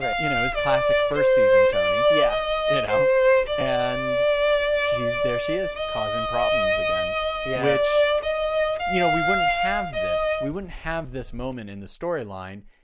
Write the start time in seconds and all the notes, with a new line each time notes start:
0.00 F5
0.54 D5
1.15 C5
1.72 D5
2.29 D#5
2.88 C5
3.46 D5
5.75 D#5
7.63 D5
8.22 D#5
8.78 F5
9.92 D#5